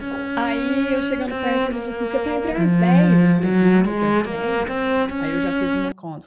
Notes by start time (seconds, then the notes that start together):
0.00 C#4
1.30 C4
1.71 A#3
2.57 F3
3.43 F#3
3.85 G#3
4.24 A#3
4.67 C4
5.09 C#4